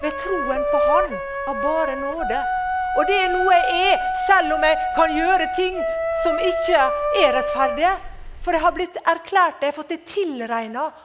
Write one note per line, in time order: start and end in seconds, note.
0.00 0.53 C#5
0.54 1.07 D5
1.09 2.16 C#5
2.17 5.73 F#5
5.73 6.77 E5
6.77 7.83 D5